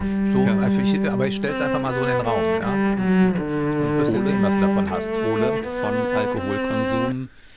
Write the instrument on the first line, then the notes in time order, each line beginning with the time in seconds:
cello
0.00 G3
1.47 C4
1.89 B3
2.24 A3
2.62 G3
2.97 F#3
3.38 D3
4.12 G3
4.89 A3
5.63 B3
6.37 C4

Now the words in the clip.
so, ja. Also ich, aber ich stelle es einfach mal so in den Raum, ja, und wirst Ole, sehen, was du davon hast. Ole von Alkoholkonsum